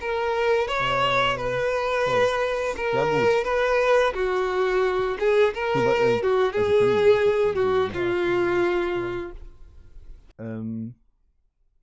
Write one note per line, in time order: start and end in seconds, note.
0.00 0.67 A#4
0.67 1.36 C#5
1.37 2.75 B4
2.76 3.44 A#4
3.44 4.13 B4
4.13 5.17 F#4
5.19 5.54 G#4
5.54 6.22 A#4
6.22 6.52 F#4
6.52 7.55 G#4
7.55 7.89 F#4
7.93 9.31 F4